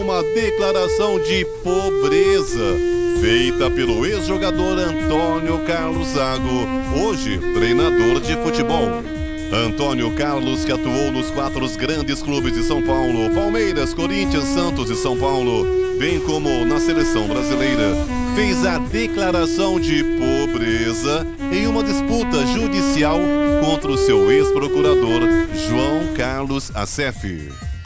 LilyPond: \new Staff \with { instrumentName = "viola" } { \time 4/4 \tempo 4 = 73 a'2 g'4 f'4~ | f'4 dis'2 c'4~ | c'4 f'4 ais4 dis'4~ | dis'2. e'4~ |
e'4 cis'4 fis'2 | e'4 d'4 b4 e'4~ | e'2 cis'4 b8 cis'8 | d'4 g'4 fis'8 e'8 dis'4 | }